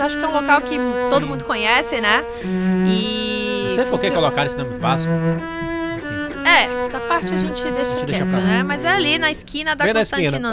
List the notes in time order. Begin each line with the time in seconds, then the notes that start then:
0.00 D4
0.30 C#4
0.59 B3
1.20 A#3
2.43 F#3
3.01 B3
4.80 E3
5.38 E4
6.01 D4
6.33 C#4
6.61 B3
6.90 A#3
7.21 F#3
7.47 B3
8.10 F#3
8.72 B2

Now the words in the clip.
Acho que é um local que m- todo Sim. mundo conhece, né? E. Não sei por que colocaram esse nome Vasco. Enfim. É, essa parte a gente deixa, gente deixa quieto, lá. né? Mas é ali na esquina da Bem Constantino esquina.